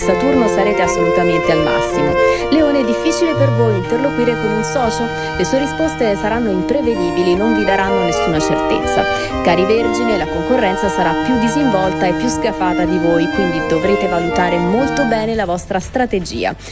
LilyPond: <<
  \new Staff \with { instrumentName = "violin" } { \time 4/4 \tempo 4 = 126 c''2. d''4 | c''4 d''2. | g''1~ | g''2~ g''8 ais''4 g''8~ |
g''8 f''4 dis''4 g''4 dis''8~ | dis''8 f''4 g''2~ g''8~ | g''2~ g''8 f''8 g''4~ | g''4 f''2 g''4 | }
  \new Staff \with { instrumentName = "violin" } { \time 4/4 a'4. ais'8 c''4. ais'8 | a'8 c''8 ais'2.~ | ais'1~ | ais'1 |
dis''8 d''4 ais'4 d''4 c''8~ | c''8 ais'2.~ ais'8~ | ais'1 | c''2 ais'2 | }
  \new Staff \with { instrumentName = "saxophone" } { \time 4/4 f'1~ | f'1 | dis'1~ | dis'2~ dis'8 f'4 dis'8 |
ais'4 gis'8 g'2~ g'8~ | g'8 f'4 dis'2~ dis'8~ | dis'1~ | dis'2 d'4 ais4 | }
  \new Staff \with { instrumentName = "tuba" } { \time 4/4 f4. g8 a4 ais4 | f8 a8 ais2 ais,4 | dis1~ | dis4. dis'4 d'4 dis'8 |
g8 ais4 dis'4 b4 c'8~ | c'8 d'4 dis'2 dis8~ | dis2 dis'4. d'8 | c'8 ais8 gis4 ais4 dis4 | }
>>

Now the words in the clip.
Saturno sarete assolutamente al massimo. Leone, è difficile per voi interloquire con un socio? Le sue risposte saranno imprevedibili, non vi daranno nessuna certezza. Cari Vergine, la concorrenza sarà più disinvolta e più scafata di voi, quindi dovrete valutare molto bene la vostra strategia.